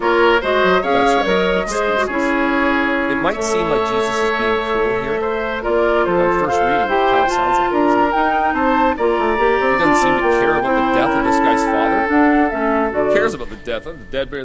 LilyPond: <<
  \new Staff \with { instrumentName = "flute" } { \time 4/4 \tempo 4 = 144 cis''4 dis''4 f''4 dis''4~ | dis''4 cis''2. | e''1~ | e''4. d''4 c''4 f''8~ |
f''8 g''4 a''4 ais''4 g''8~ | g''8 a''4 ais''2 a''8~ | a''8 g''2~ g''8 a''4 | g''4 fis''4 e''4 d''4 | }
  \new Staff \with { instrumentName = "oboe" } { \time 4/4 ais'4 c''4 cis''2 | c''4 gis'2. | cis''1~ | cis''8 c''4 ais'4 a'4 c''8~ |
c''2~ c''8 ais'4.~ | ais'8 c''4 d''2~ d''8~ | d''4. c''4 ais'8 a'4~ | a'1 | }
  \new Staff \with { instrumentName = "clarinet" } { \time 4/4 f'4 fis'4 gis'4 ais'4 | gis'8. fis'16 e'2. | a'1~ | a'4. f'2 a'8~ |
a'8 g'4 f'2 dis'8~ | dis'4. f'4 g'4 f'8~ | f'4. e'2~ e'8~ | e'4 d'4 cis'4 fis'4 | }
  \new Staff \with { instrumentName = "bassoon" } { \time 4/4 ais4 gis8 fis8 cis'4 fis4 | gis4 cis'2. | a1~ | a4. ais4 f4 f'8~ |
f'8 e'4 f'4 d'4 dis'8~ | dis'8 c'4 ais8 a8 ais8 c'8 d'8 | c'8 ais4 c'4 cis'4.~ | cis'4 d'4 a4 d4 | }
>>